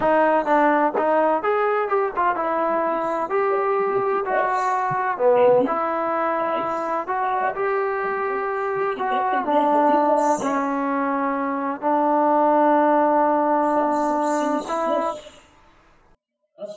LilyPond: \new Staff \with { instrumentName = "trombone" } { \time 4/4 \tempo 4 = 127 dis'4 d'4 dis'4 gis'4 | g'8 f'8 e'2 g'4~ | g'4 fis'2 b4 | e'2. fis'4 |
g'2. fis'4 | d'2 cis'2~ | cis'4 d'2.~ | d'2. e'4 | }